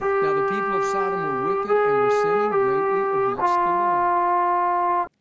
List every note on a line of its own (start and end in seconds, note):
0.00 1.67 G4
1.67 2.51 G#4
2.51 3.35 G4
3.40 5.07 F4